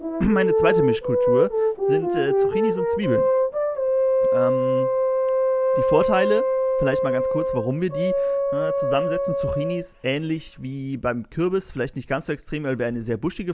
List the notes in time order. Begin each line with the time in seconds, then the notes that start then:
0.00 E4
0.26 A4
1.01 B4
1.50 A4
1.77 G4
2.01 F4
2.26 G4
2.50 A4
2.76 A#4
3.02 C5
3.52 D5
3.76 C5
7.89 C#5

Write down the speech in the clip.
meine zweite Mischkultur sind äh, Zucchinis und Zwiebeln. Ähm, die Vorteile Vielleicht mal ganz kurz, warum wir die äh, zusammensetzen. Zucchinis ähnlich wie beim Kürbis, vielleicht nicht ganz so extrem, weil wir eine sehr buschige